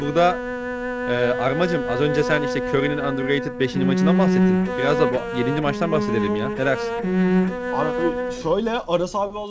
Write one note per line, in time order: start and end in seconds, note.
0.00 3.73 B3
3.73 4.66 F#3
4.66 5.13 B3
5.16 5.62 A#3
5.63 6.56 G#3
6.56 7.03 A#3
7.03 7.47 F#3
7.47 8.41 B3